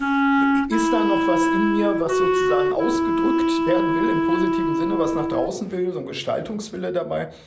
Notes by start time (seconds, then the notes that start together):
0.00 C#4
0.68 E4
2.05 F#4
2.75 E4